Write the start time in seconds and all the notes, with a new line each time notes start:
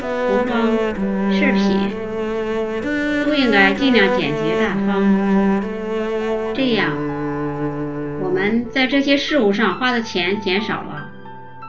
0.00 B3
0.48 A3
0.96 G3
1.89 A3
2.83 D4
3.28 C#4
3.78 B3
4.22 A3
4.70 G3
5.62 A3
6.58 D3